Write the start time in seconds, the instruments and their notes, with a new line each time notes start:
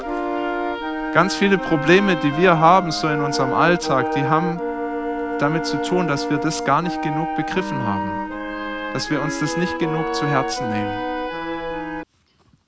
0.00 bassoon D4, clarinet F4, oboe A#4, flute F5
0.78 clarinet D#4, bassoon D#4, flute G5
1.56 bassoon C4, oboe C5
2.30 bassoon G#3, flute F5
3.04 bassoon A#3, clarinet D4, oboe A#4
3.79 bassoon D#3, clarinet D#4, flute G5
4.54 bassoon A#3, clarinet D4, flute F5
6.80 clarinet D#4, bassoon D#4, flute G5
7.52 bassoon G3, flute A#5
8.28 bassoon G#3, oboe C5, flute G#5
9.04 bassoon C#4, clarinet E4, oboe G#4
9.42 bassoon B3
9.79 bassoon A#3, oboe C#5, flute F#5
10.53 bassoon B3, clarinet D#4, oboe B4
11.28 bassoon E3, clarinet E4, flute G#5
11.68 clarinet D#4